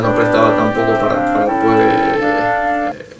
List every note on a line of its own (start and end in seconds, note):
0.00 0.72 B3
0.00 0.71 D4
0.00 1.45 G4
0.00 0.75 D5
0.71 1.08 C4
0.71 1.44 C4
0.71 1.12 E5
1.10 1.45 D4
1.10 1.46 F5
1.44 2.17 C#4
1.44 2.17 E4
1.44 2.91 A4
1.44 2.18 G5
2.19 2.91 D4
2.19 2.92 D4
2.19 2.92 F5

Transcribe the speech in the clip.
no prestaba tampoco para, para poder eh,